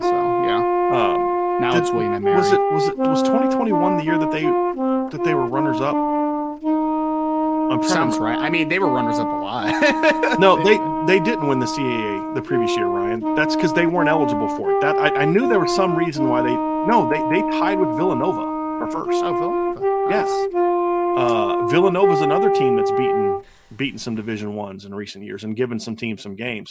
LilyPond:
\new Staff \with { instrumentName = "saxophone" } { \time 4/4 \tempo 4 = 82 f'2. g'4 | c'4 d'8 dis'8 f'8 c'8 f'8 dis'8 | d'4 dis'2. | d'4 dis'2.~ |
dis'4 f'4 dis'4 d'4 | g'4 f'4 dis'2~ | dis'2 f'4 g'4 | f'2 g'2 | }